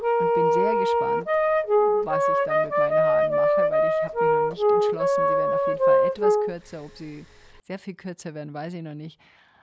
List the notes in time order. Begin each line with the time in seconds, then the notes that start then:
0.00 A#4
1.25 D#5
1.64 G#4
2.06 C#5
2.47 D#5
2.68 D5
2.88 D#5
3.29 D5
3.69 D#5
4.12 A#4
4.55 G#4
4.96 C#5
5.77 C5
6.15 G#4